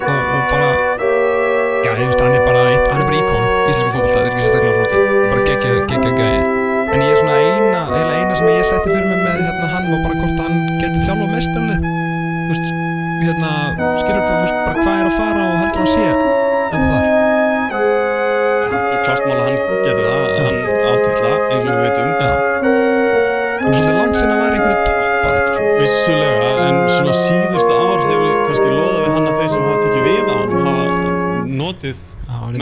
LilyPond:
<<
  \new Staff \with { instrumentName = "trumpet" } { \time 4/4 \tempo 4 = 61 d''4 e''4 d''4 cis''4 | d''2 e''2 | dis''4 e''8 fis''8 g''2 | gis''2 fis''4 gis''4 |
ais''4 gis''4 fis''4 f''8 dis''8~ | dis''2 f''4 fis''4 | gis''8 fis''8 f''4 dis''4 f''8 dis''8 | cis''2 c''4 cis''4 | }
  \new Staff \with { instrumentName = "horn" } { \time 4/4 b'4 cis''4 b'4 ais'4 | b'2 g'4 c''4 | b'1~ | b'1 |
cis''4 dis''4 c''4 cis''4~ | cis''4 c''4 cis''2 | dis''4. cis''8. c''4.~ c''16 | ais'2 gis'2 | }
  \new Staff \with { instrumentName = "trombone" } { \time 4/4 fis'4 g'4 fis'2~ | fis'4 g'4 e'4 a'4 | fis'4 e'2.~ | e'2 dis'4 e'4~ |
e'4 dis'4 gis'2 | ais'4 gis'2 ais'4 | gis'2.~ gis'8 fis'8 | f'4 dis'2 cis'4 | }
  \new Staff \with { instrumentName = "tuba" } { \time 4/4 b4 ais4 b4 fis4 | b8 a8 g4 c'4 a4 | b8 a8 g8 fis8 e2~ | e2 b4 e'4 |
dis'8 cis'8 c'4 gis4 cis'4 | fis4 gis4 cis'4 c'8 ais8 | c'4 cis'4 gis4 f4 | ais8 gis8 g8 dis8 gis8 g8 f4 | }
>>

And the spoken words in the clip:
og, og bara já, ég veist, hann er bara, eitt, hann er bara íkón í íslensku fótbolta, það er ekki sérstaklega flókið. Bara Mhm. geggja, geggja gæi en ég er svona eina, eiginlega eina sem ég setti fyrir mig með hérna, hann var bara hvort að hann geti þjálfa mestarlið þú veist, hérna skilur hvað, þú veist, bara hvað er að fara og heldur hann sé en það þar? Já, klástmála hann getur það, Já. hann átilla eins og við veitum já. En svolítið land sinna var einhverju topparáttu sko. Vissulega, en svona síðustu ár hefur kannski loðað við hann að þeir sem hafa tekið við á honum hafa notið Já, reyndar.